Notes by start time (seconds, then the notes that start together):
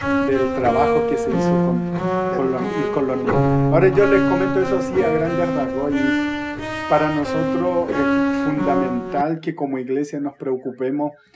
0.01 C#4
0.32 C4
0.66 A#3
1.32 F3
1.98 F#3
2.62 G#3
3.31 C#3
3.99 C#4
4.61 C4
4.98 A#3
5.26 C4
5.92 D4
6.58 D#4
7.23 C4
7.92 C#4
8.57 F#3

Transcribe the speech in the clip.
del trabajo que se hizo con, con, los, con los niños. Ahora yo les comento eso así a grandes rasgos y para nosotros es fundamental que como iglesia nos preocupemos